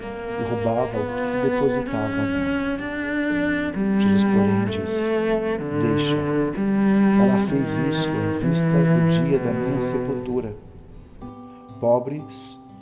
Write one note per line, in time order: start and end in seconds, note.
0.00 0.93 A#3
0.93 1.86 B3
1.86 2.79 C#4
2.79 3.72 D4
3.75 4.67 G3
4.67 5.59 A3
5.59 6.52 D3
6.56 7.47 G3
7.47 8.41 D#3
8.42 9.33 E3
9.33 10.27 B2